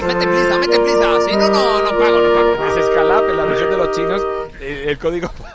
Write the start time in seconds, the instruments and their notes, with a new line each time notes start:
0.00 bassoon F3, clarinet F4, oboe A4, flute C5
0.65 bassoon A#3, oboe A#4, flute D5
1.29 bassoon G3, clarinet G4, flute D#5
1.63 bassoon G#3
1.91 bassoon A#3, clarinet F4, flute D5
2.56 bassoon D#3, clarinet G4, flute D#5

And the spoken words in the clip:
Mete prisa, mete prisa. Si no, no, no pago, no pago. De- Desescalap, en la versión de los chinos, eh, el código,